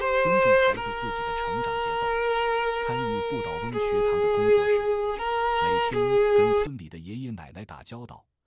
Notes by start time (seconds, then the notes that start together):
0.00 C5
0.75 A#4
3.72 G#4
5.18 A#4
5.93 G#4